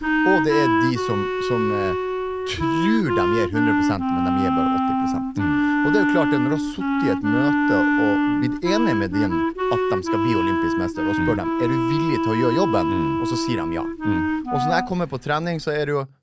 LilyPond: \new Staff \with { instrumentName = "clarinet" } { \time 4/4 \tempo 4 = 129 dis'4 e'4 fis'2~ | fis'4. e'4 f'4 d'8~ | d'8 c'2. d'8~ | d'2~ d'8 cis'4 d'8~ |
d'2~ d'8 e'4 d'8 | e'8 fis'4 e'2 dis'8~ | dis'8 e'2.~ e'8~ | e'2 dis'4 b4 | }